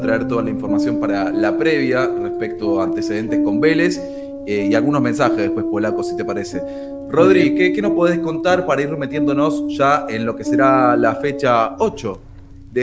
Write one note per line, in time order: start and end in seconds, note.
0.00 0.65 C4
0.66 1.31 D4
1.31 1.96 E4
1.96 2.61 F4
2.61 3.27 E4
3.27 3.92 D4
3.92 4.56 C#4
4.56 5.21 D4
5.22 5.86 E4
5.86 6.51 F4
6.52 7.15 C#4
7.15 7.81 D4
7.82 8.48 E4
8.49 9.12 C#4
9.12 9.77 D4
9.79 10.43 C#4
10.43 11.08 D4
11.08 11.73 C#4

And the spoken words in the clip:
traer toda la información para la previa respecto a antecedentes con Vélez eh, y algunos mensajes después, Polaco, si te parece. Rodri. ¿qué, qué nos podés contar para ir metiéndonos ya en lo que será la fecha 8 de